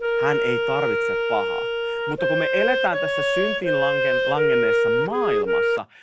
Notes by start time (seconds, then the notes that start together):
0.00 A#4
2.17 C5
2.90 C#5
3.63 C5
4.36 A#4
5.09 G#4
5.44 A#4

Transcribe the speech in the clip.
Hän ei tarvitse pahaa. Mutta kun me eletään tässä syntiin langenneessa maailmassa,